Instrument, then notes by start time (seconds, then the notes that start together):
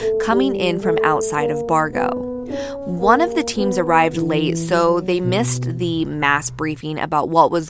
tuba
0.00 A3
0.30 G3
0.82 A3
1.36 A#3
1.93 B3
2.49 C#4
2.99 A#3
3.57 B3
4.13 E3
4.68 F#3
5.23 B2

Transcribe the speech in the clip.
coming in from outside of Bargo. One of the teams arrived late, so they missed the mass briefing about what was